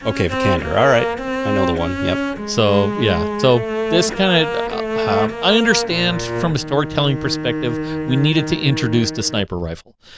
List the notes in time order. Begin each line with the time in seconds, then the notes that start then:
0.01 C#4
0.29 C4
0.61 A#3
1.18 C4
1.77 C#4
2.36 G#3
3.50 A3
4.13 A#3
4.71 A3
5.29 A#3
5.89 A#2
6.48 D#3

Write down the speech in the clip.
Okay, Vikander. All right, I know the one. Yep. So yeah, so this kind of uh, I understand from a storytelling perspective, we needed to introduce the sniper rifle,